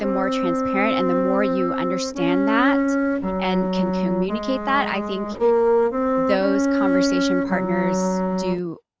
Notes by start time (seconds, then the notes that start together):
0.00 C4
2.13 C#4
3.21 F#3
4.27 G#3
5.39 A#3
5.90 C4
6.39 C#4
7.49 F#3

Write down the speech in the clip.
the more transparent and the more you understand that and can communicate that, I think those conversation partners do